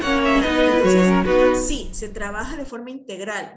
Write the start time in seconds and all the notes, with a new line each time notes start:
0.00 A#3 C#4 C#5 F#5
0.24 E5
0.40 B3 D#4 B4 D#5
0.72 E4
0.80 F#3 F#4 C#5
1.04 C#4 A#4
1.24 B3 D#4 F#4 B4